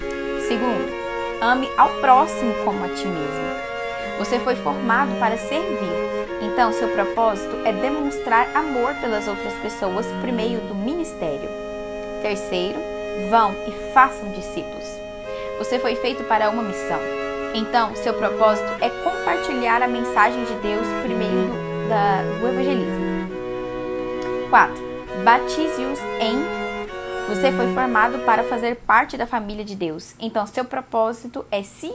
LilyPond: <<
  \new Staff \with { instrumentName = "violin" } { \time 4/4 \tempo 4 = 67 cis''2 dis''4 f''4~ | f''4 dis''2 cis''4 | dis''4 f''2 dis''4~ | dis''1~ |
dis''2 e''2 | dis''8 e''8 fis''4 dis''4 e''8 dis''8 | cis''2 b'2 | dis''4 f''4 fis''4 dis''4 | }
  \new Staff \with { instrumentName = "violin" } { \time 4/4 gis'4 ais'8 cis''4 c''8 cis''4~ | cis''2 c''4 ais'4 | gis'2 ais'2 | gis'1~ |
gis'4 c''4 cis''2 | b'4 cis''4 b'2~ | b'4 ais'4 fis'2 | b'2 cis''4. b'8 | }
  \new Staff \with { instrumentName = "viola" } { \time 4/4 f'2 gis'2 | ais'2 gis'4 f'4 | dis'4 cis'2. | c'1~ |
c'4 gis'2.~ | gis'4 fis'2 e'8 fis'8 | gis'4 fis'8 e'8 dis'2 | fis'4 gis'4 fis'2 | }
  \new Staff \with { instrumentName = "cello" } { \time 4/4 cis'8 c'8 ais4 gis4 cis'8 c'8 | ais8 gis8 g4 gis4 ais4 | c'4 cis'4 ais4 fis4 | gis1~ |
gis2 cis'2 | gis4 ais4 b8 ais8 gis8 fis8 | e4 fis4 b,2 | b8 ais8 gis4 ais8 fis8 b4 | }
>>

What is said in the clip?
Segundo, ame ao próximo como a ti mesmo. Você foi formado para servir, então seu propósito é demonstrar amor pelas outras pessoas por meio do ministério. Terceiro, vão e façam discípulos. Você foi feito para uma missão. Então, seu propósito é compartilhar a mensagem de Deus por meio do, da, do evangelismo. 4. Batize-os em você foi formado para fazer parte da família de Deus, então seu propósito é se